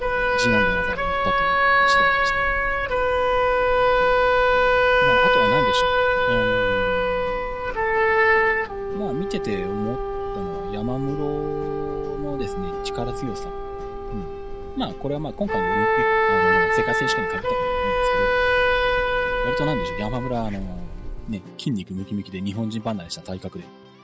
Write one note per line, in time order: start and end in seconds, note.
0.00 0.96 B4
0.96 2.89 C#5
2.89 7.73 B4
7.75 8.67 A4
8.67 15.45 G4
15.48 17.41 A4
17.43 20.33 B4